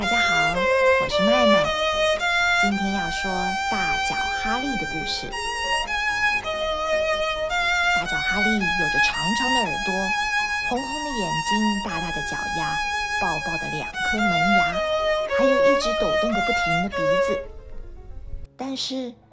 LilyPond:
\new Staff \with { instrumentName = "violin" } { \time 4/4 \tempo 4 = 110 f''4 c''4 d''4 dis''4 | f''4 g''2.~ | g''4.~ g''16 ais''4 gis''4 dis''16~ | dis''4.~ dis''16 f''4 fis''4 gis''16~ |
gis''8. ais''4 gis''2 ais''16~ | ais''4.~ ais''16 gis''2~ gis''16~ | gis''4. fis''8 f''4 dis''4 | cis''4 dis''4 f''4 cis''4 | }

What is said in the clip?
大家好，我是麦麦。今天要说大脚哈利的故事。大脚哈利有着长长的耳朵、红红的眼睛、大大的脚丫、爆爆的两颗门牙，还有一直抖动个不停的鼻子。但是